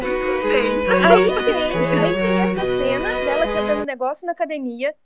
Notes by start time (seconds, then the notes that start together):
0.00 B3 D#4 F#4 B4
0.21 A#3
0.42 G#3 G#4
0.63 B4
0.85 F#3 F#4 C#5
1.07 A#4
1.27 B3 B4 D#5
1.69 E3 G#4 C#5
2.13 F#3 F#4 A#4
2.54 B2 B4 D#5
3.01 B3
3.22 A#3
3.42 G#3 G#4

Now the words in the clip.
muito tem. Aí tem, aí tem essa cena dela quebrando o negócio na academia.